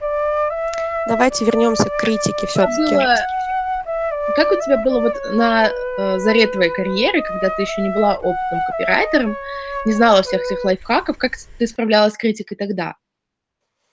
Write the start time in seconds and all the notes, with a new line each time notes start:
0.00 D5
0.49 E5
1.29 D5
2.54 E5
3.07 F#5
3.85 E5
4.10 D5
4.59 E5
4.88 D5
5.12 C#5
5.61 B4
7.15 D#5
7.66 E5
8.21 F#5
8.71 E5
8.97 D#5
9.24 C#5
10.24 B4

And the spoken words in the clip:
Давайте вернёмся к критике было как у тебя было вот на, э, заре твоей карьеры, когда ты ещё не была опытным копирайтером, не знала всех этих лайфхаков, как ты справлялась с критикой тогда?